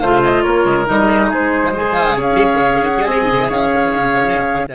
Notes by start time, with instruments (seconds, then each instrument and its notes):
0.00 bassoon A3, clarinet F4, oboe C5, flute F5
0.23 flute D#5
0.43 bassoon A#3, oboe A#4, flute C#5
0.64 bassoon G#3
0.85 bassoon G3, clarinet D#4, flute D#5
1.29 bassoon G#3, oboe G#4, flute C5
1.73 clarinet G#4, oboe C5, flute G#5
2.16 bassoon C#4, oboe C#5, flute F5
2.83 flute F#5
3.05 bassoon C4, oboe D#5, flute G#5
3.48 bassoon C#4, oboe C#5, flute F5